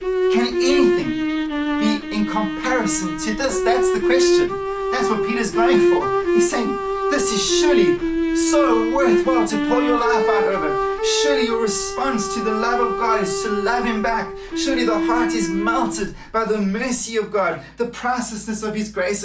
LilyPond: \new Staff \with { instrumentName = "viola" } { \time 4/4 \tempo 4 = 120 fis'4 f'4 dis'4 d'4 | dis'2. fis'4 | f'4 g'2 f'4 | g'8 f'8 g'2 f'4 |
e'2 f'8 e'8 d'4 | a'4 g'4 a'4 g'4~ | g'1~ | g'4 e'2. | }